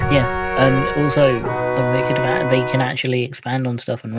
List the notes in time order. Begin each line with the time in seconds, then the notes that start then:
0.00 F#3 F#4 A#4 C#5
1.45 B2 D#4 F#4 B4